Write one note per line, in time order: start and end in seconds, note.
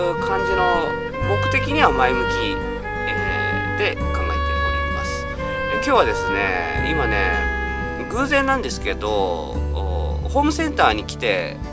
0.00 1.12 A#4
1.12 1.68 C5
1.69 2.82 A#4
2.82 3.95 G#4
3.95 5.36 C#5
5.37 5.93 C5
5.93 6.50 A#4
6.52 8.22 G#4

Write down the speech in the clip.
感じの僕的には前向き、えー、で考えております、え今日はですね今ね偶然なんですけどホームセンターに来て